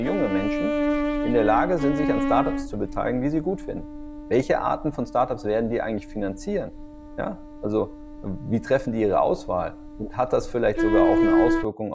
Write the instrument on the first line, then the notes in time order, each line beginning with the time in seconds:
viola
0.04 D4
1.76 C#4
2.66 D4
10.76 E4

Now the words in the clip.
junge Menschen, in der Lage sind, sich an Startups zu beteiligen, die sie gut finden. Welche Arten von Startups werden die eigentlich finanzieren? Ja, also wie treffen die ihre Auswahl? Und hat das vielleicht sogar auch eine Auswirkung